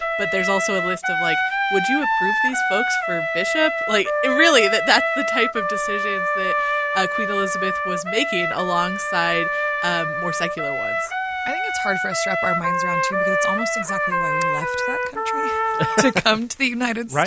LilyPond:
\new Staff \with { instrumentName = "trumpet" } { \time 4/4 \tempo 4 = 119 e''2 fis''4 g''4 | a''4 fis''4 e''2 | d''4 e''2 d''4~ | d''1 |
e''4 d''2.~ | d''4 e''4 fis''2 | e''4 c''4 d''4 e''8 d''8 | c''4 b'4 a'2 | }